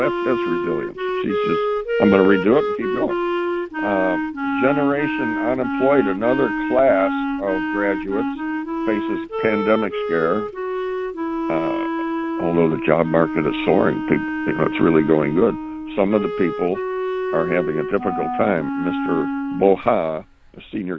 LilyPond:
\new Staff \with { instrumentName = "clarinet" } { \time 4/4 \tempo 4 = 97 f'4. fis'8 gis'4 ais'4 | gis'8 fis'8 f'4 dis'4 cis'4 | dis'4 cis'4 dis'4 cis'4 | dis'4 cis'8 dis'8 e'4 a'4 |
gis'4 fis'4 e'2~ | e'4 dis'2.~ | dis'2 gis'4 fis'4~ | fis'4 b4 cis'2 | }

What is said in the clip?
that's that's resilience. She's just I'm going to redo it and keep going. Uh, generation unemployed, another class of graduates faces pandemic scare. Uh, although the job market is soaring, people, you know, it's really going good. Some of the people are having a difficult time. Mr. Boha a senior